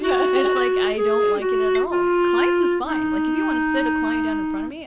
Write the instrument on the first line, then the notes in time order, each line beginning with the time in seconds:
clarinet
0.00 F#4
0.94 G#4
1.38 F#4
1.88 F4
2.83 D#4